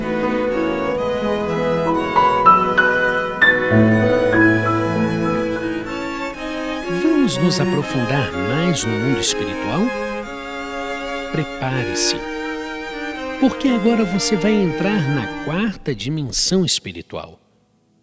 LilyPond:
<<
  \new Staff \with { instrumentName = "violin" } { \time 4/4 \tempo 4 = 123 b'4 cis''4 dis''4 e''4 | fis''4 dis''2 b'4 | fis''4 gis''2. | a''4 gis''2 ais''4 |
gis''4 f''4 fis''4 gis''4~ | gis''4 f''2. | gis''4 g''2. | f''2 g''2 | }
  \new Staff \with { instrumentName = "violin" } { \time 4/4 fis'2 b'2 | cis''4 b'2 fis'4 | b'1 | cis''4 dis''4 cis''2 |
dis''4 cis''4 ais'4 gis'8 ais'8 | c''4 cis''2. | ais'2. c''4~ | c''4 ais'2. | }
  \new Staff \with { instrumentName = "viola" } { \time 4/4 dis'4 cis'4 gis'2 | fis'2. dis'4~ | dis'4 e'2.~ | e'4 dis'4 f'4 fis'8 f'8 |
dis'8 gis'4. fis'8 f'8 dis'4 | gis'1 | f'4 dis'2.~ | dis'4 d'4 dis'4 d'4 | }
  \new Staff \with { instrumentName = "cello" } { \time 4/4 b4 ais4 gis4 e4 | ais4 b2 b,4 | b4 e'4 e4 e'8 dis'8 | cis'4 c'4 cis'4 fis4 |
c'4 cis'4 dis'8 cis'8 c'4 | gis4 cis'2. | d'4 dis'4. d'8 c'8 ais8 | gis4 ais4 dis2 | }
>>